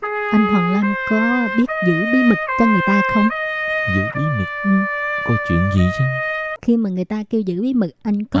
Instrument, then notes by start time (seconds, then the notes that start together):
trumpet
0.02 G#4
0.81 C5
1.67 D#5
2.47 C5
3.29 D#5
4.14 D5
5.76 D#5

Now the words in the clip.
Anh Hoàng Lam có biết giữ bí mật cho người ta không? Giữ bí mật? Ừ. Có chuyện gì chứ? Khi mà người ta kêu giữ bí mật, anh có...